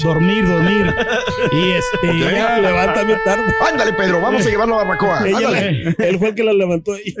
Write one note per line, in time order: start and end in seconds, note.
0.00 1.18 A4
1.18 2.31 B4
2.31 4.66 A4
4.68 5.27 G#4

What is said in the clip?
dormir, dormir. y este, ya, levántame tarde. Ándale, Pedro, vamos a llevarlo a barbacoa. Ella Él fue el que la levantó ahí.